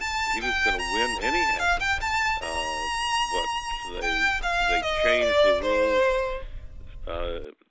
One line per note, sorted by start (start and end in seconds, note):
0.00 0.40 A5
0.40 0.78 G5
0.78 1.19 A#5
1.21 1.59 A5
1.59 1.79 F5
1.79 1.99 G5
2.01 2.41 A5
2.41 4.00 A#5
4.00 4.41 G5
4.42 4.82 F5
4.82 5.21 D#5
5.21 5.61 D5
5.62 6.42 C5